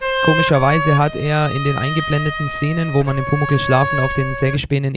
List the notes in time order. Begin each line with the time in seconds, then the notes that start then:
0.00 C5
0.53 C#5
1.01 D#5
3.05 C#5